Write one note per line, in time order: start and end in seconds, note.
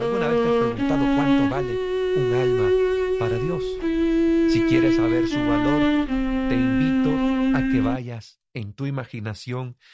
0.00 0.76 A#3
0.78 1.51 C#4
1.51 3.79 F#4
3.81 5.30 E4
5.30 6.06 D4
6.07 7.96 C4